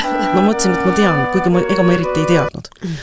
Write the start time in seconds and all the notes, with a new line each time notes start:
0.00 B3 D4 E5 G5
0.50 A#3 C#4 D5 F#5
0.99 B3
1.49 A#3 F#4 C#5
2.01 B3 B4 D5